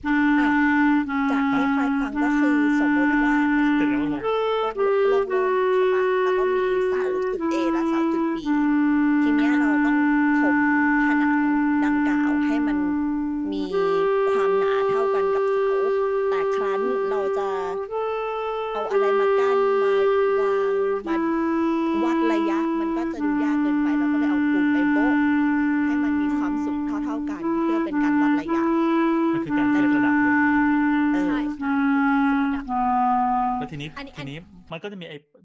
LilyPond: \new Staff \with { instrumentName = "clarinet" } { \time 4/4 \tempo 4 = 57 d'4 cis'4 d'2 | a'8 g'8 fis'2 e'4 | d'1~ | d'4 g'2.~ |
g'4 a'4 g'2 | e'2 d'2~ | d'2 e'8 d'8 e'4 | d'2 cis'4 b4 | }